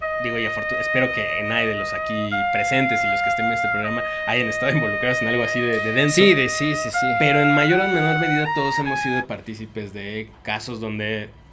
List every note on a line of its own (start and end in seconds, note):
0.01 2.30 D#5
2.30 3.83 F5
3.83 6.91 D#5
6.93 7.68 F5
7.68 8.44 F#5
8.44 8.83 A#5
8.85 9.23 G#5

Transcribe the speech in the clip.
digo, y espero que nadie de los aquí presentes y los que estén en este programa hayan estado involucrados en algo así de, de denso. Sí, de, sí, sí, sí. Pero en mayor o menor medida todos hemos sido partícipes de casos donde